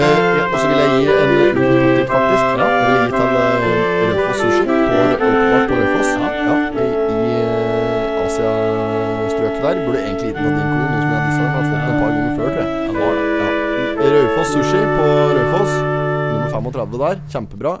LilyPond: <<
  \new Staff \with { instrumentName = "clarinet" } { \time 4/4 \tempo 4 = 116 f''4 e''4 d''4 c''4 | e''4 f''4 e''4 d''4~ | d''4 e''4 fis''4 g''4 | fis''4 e''2.~ |
e''1 | fis''1 | e''4 d''2 cis''4 | d''1 | }
  \new Staff \with { instrumentName = "trumpet" } { \time 4/4 c''2 b'4 g'4 | c''4 d''4 c''2 | b'8 a'8 g'4 a'4 g'4 | a'1~ |
a'1~ | a'1~ | a'4 b'2 a'4~ | a'1 | }
  \new Staff \with { instrumentName = "viola" } { \time 4/4 a'4 g'4. f'8 e'4 | g'2. a'4 | g'8 f'8 e'8 d'8 c'4 d'4~ | d'4 cis'2.~ |
cis'1 | d'1 | e'1 | fis'1 | }
  \new Staff \with { instrumentName = "tuba" } { \time 4/4 f4 c'4 g4 c4 | c'4 b4 c'4 f4 | g4 c'8 b8 a4 b4 | d'4 a2.~ |
a1 | d2. d'4 | cis'4 gis2 a4 | d1 | }
>>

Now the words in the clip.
Eh, og så vil jeg gi en uh, ukens pottit, faktisk. Ja. Det vil jeg gi til uh, Raufoss Sushi, på, Ja. Åpenbart på Raufoss. Ja. I, uh, Asiastrøket der. Burde egentlig gitt den til din klo, nå som jeg har dissa dem. Jeg har fått den et par ganger før, tror jeg. Ja, den har det. Ja, Raufoss Sushi på Raufoss. Nummer 35 der. Kjempebra.